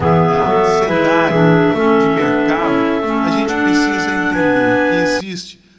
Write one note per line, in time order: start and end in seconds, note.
0.00 0.41 E3
0.00 0.86 B3
0.00 0.44 G#4
0.00 3.47 E5
0.44 0.86 F#3
0.44 0.89 A4
0.86 1.29 G#3
0.86 1.30 E4
0.86 1.30 B4
1.29 1.72 E3
1.29 1.76 D4
1.29 1.73 G#4
1.74 2.17 A3
1.74 2.19 C#4
1.74 4.34 A4
2.19 2.60 B3
2.19 2.57 D4
2.57 3.02 C#4
2.57 3.00 E4
3.02 3.46 A3
3.02 3.47 C#4
3.47 5.20 D4
3.47 4.35 D4
3.47 4.34 F#5
4.34 5.20 B3
4.34 5.20 B4
4.34 5.20 G#5